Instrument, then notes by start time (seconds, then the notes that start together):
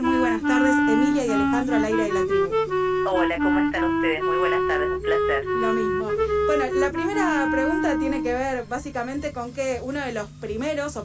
clarinet
0.00 E4
0.39 D4
1.23 C#4
1.65 D4
1.88 E4
2.07 F#4
2.27 G4
2.49 A4
2.66 F#4
3.10 E4
3.35 D4
3.73 E4
4.17 F#4
5.00 G#4
5.42 F#4
6.05 G#4
6.16 A4
6.26 G#4
6.67 F#4
6.91 E4
7.09 D#4